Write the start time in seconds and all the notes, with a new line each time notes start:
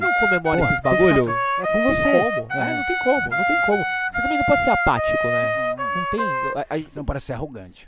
0.00 F5
0.44 F#5
0.61 F5
0.84 D#5
1.26 C#5
1.62 D#5
2.49 F#5
3.30 F5
3.71 F#5
4.13 F5
4.95 D#5
5.77 C#5
6.18 C5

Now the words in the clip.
não comemora Porra, esses que ficar bagulho. É com não você. tem como. É. É, não tem como, É, não tem é como. Você também não pode ser apático, né? Hum, Não tem. a- a- Você não parece ser arrogante.